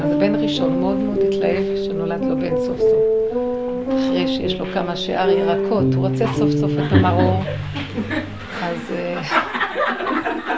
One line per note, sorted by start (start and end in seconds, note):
0.00 0.55 D4
0.56 1.11 C4
1.14 2.19 G3
2.19 2.47 C4
2.48 2.75 B3
2.78 3.30 A3
3.30 3.85 B3
3.85 4.40 C4
4.42 5.22 F#3
5.22 5.77 G3
5.78 6.33 C3
6.34 6.89 D3
6.91 7.46 G2